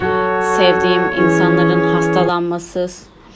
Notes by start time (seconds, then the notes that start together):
0.00 F#3 F#4 A4 C#5
1.13 E3 C#4 G#4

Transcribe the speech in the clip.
sevdiğim insanların hastalanması,